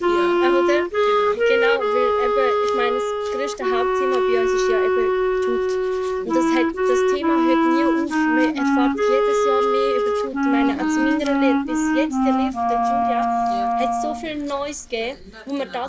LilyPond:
\new Staff \with { instrumentName = "clarinet" } { \time 4/4 \tempo 4 = 134 f'2 gis'4 ais'4 | gis'1 | fis'1~ | fis'2 e'4 fis'4 |
e'2 dis'4 cis'4 | gis'2. cis'4 | dis'4 cis'4 dis'4 c'4 | ais1 | }